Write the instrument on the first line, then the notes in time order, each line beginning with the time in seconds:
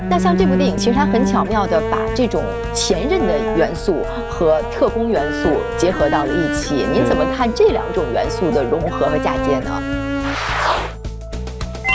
cello
0.00 F#3
0.72 G3
1.46 A3
2.19 A#3
2.94 A3
3.67 A#3
5.18 D4
5.54 A#3
5.93 D#4
6.26 D4
6.65 C4
7.39 A#3
8.88 C4
9.63 C#4